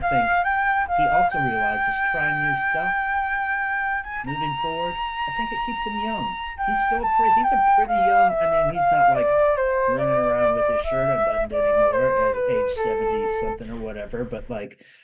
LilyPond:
\new Staff \with { instrumentName = "flute" } { \time 4/4 \tempo 4 = 141 f''4 g''4 f''4 g''4~ | g''1~ | g''4. gis''8 ais''2~ | ais''2.~ ais''8 g''8~ |
g''8 a''4 g''4 f''4 e''8~ | e''8 f''4 d''4 c''4 d''8~ | d''4. e''4. d''4 | c''4 b'4 a'2 | }